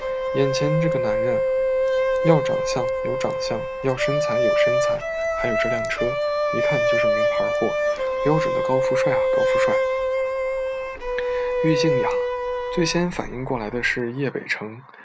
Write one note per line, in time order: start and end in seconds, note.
0.00 3.98 C5
3.98 4.98 D5
5.00 5.97 E5
5.97 7.97 D5
7.97 10.97 C5
11.00 13.00 B4